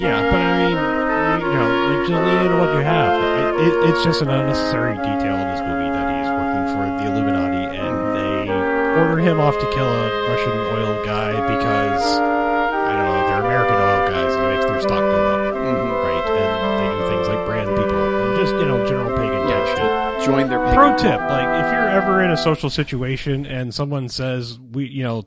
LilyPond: <<
  \new Staff \with { instrumentName = "flute" } { \time 4/4 \tempo 4 = 85 f''4 dis''4 cis''4 dis''4 | f''8 dis''8 cis''4 dis''4 f''4~ | f''2. dis''4 | cis''4 dis''2. |
f''2 g''4 f''4 | e''4 d''4 e''2 | d''2. e''4 | fis''8 e''8 fis''4 e''2 | }
  \new Staff \with { instrumentName = "oboe" } { \time 4/4 ais'4. a'8 ais'4 a'8 ais'8 | c''4 ais'4 gis'2~ | gis'1 | g'4 c''2. |
cis''4 ais'4. c''8 d''4 | c''4 b'4 c''2~ | c''4 b'2 c''4~ | c''4 fis'4 g'2 | }
  \new Staff \with { instrumentName = "clarinet" } { \time 4/4 cis'4 dis'4 f'4 fis'4 | f'2 dis'4 cis'4~ | cis'2. dis'4 | cis'4 gis'2.~ |
gis'2 g'2~ | g'2. a'4~ | a'4 g'2. | a'4 dis'4 b2 | }
  \new Staff \with { instrumentName = "bassoon" } { \time 4/4 ais4 c'4 cis'4 c'8 ais8 | a4 ais4 c'4 cis'4 | cis2 cis'4 c'4 | ais4 gis2. |
cis'4 d'4 dis'4 b4 | c'4 g4 c'8 b8 a8 g8 | f4 g2 c'8 b8 | a8 c'8 b4 e2 | }
>>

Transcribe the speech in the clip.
yeah, but I mean, you, you know, like just lean into what you have. I, it, it's just an unnecessary detail in this movie that he is working for the Illuminati, and Mm-hmm. they order him off to kill a Russian oil guy because I don't know they're American oil guys, and it makes their stock go up, hmm right? And they do things like brand people and just you know general pagan Yeah, type to shit. join their pagan Pro cult. tip: like if you're ever in a social situation and someone says we, you know,